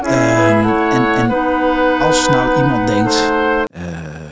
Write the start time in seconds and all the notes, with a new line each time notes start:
0.00 C#4 E4 G#4 E5
0.34 B3
0.62 A3 C#5 F#5
1.28 B3 D#4 B4
3.03 A3 C5